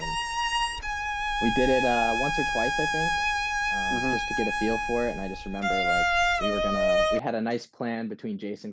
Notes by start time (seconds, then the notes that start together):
0.00 A#5
0.82 G#5
5.61 F5
6.40 D#5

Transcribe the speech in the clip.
and we did it uh, once or twice, I think, um, Mhm. just to get a feel for it. And I just remember like we were gonna, we had a nice plan between Jason